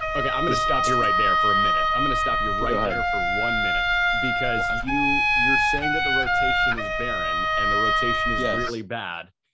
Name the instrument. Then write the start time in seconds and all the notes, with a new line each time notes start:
oboe
0.00 D#5
2.89 F5
4.87 G#5
5.81 F#5
6.26 F5
6.77 D#5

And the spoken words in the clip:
Okay, I'm going to stop you right there for a minute. I'm going to stop you right there for one minute because What? you you're saying that the rotation is barren and the rotation is Yes. really bad,